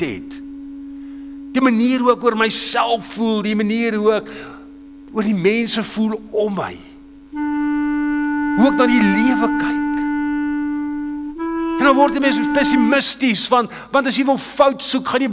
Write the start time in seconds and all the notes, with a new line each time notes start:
0.00 C#4
7.32 D4
11.36 E4
12.18 D4